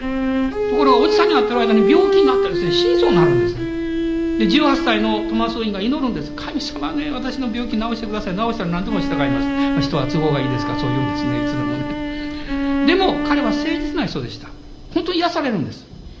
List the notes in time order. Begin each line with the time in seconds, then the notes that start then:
0.00 C4
0.51 G#4
1.51 G4
2.51 F4
3.57 E4
5.60 D4
8.89 C#4
9.91 D4
12.47 C#4
12.99 D4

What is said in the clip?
ところがおじさんに会ってる間に病気になってですね。死にそうになるんです で18歳のトマス・ウィンが祈るんです。神様ね私の病気治してください。治したら何でも従います、まあ、人は都合がいいですからそう言うんですね。いつでもね。でも彼は誠実な人でした。本当に癒されるんです。